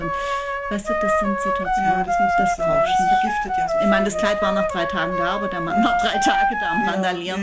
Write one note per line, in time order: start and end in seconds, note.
0.00 0.79 C#5
0.84 1.24 D#5
1.24 1.64 C#5
1.64 2.05 F#5
2.06 2.57 F5
2.58 2.86 E5
2.86 3.26 F#5
3.26 3.46 G#5
3.47 3.67 F#5
3.67 4.08 E5
4.11 4.69 D#5
4.69 5.69 C#5
5.69 6.10 F5
6.12 6.52 G5
6.52 6.92 G#5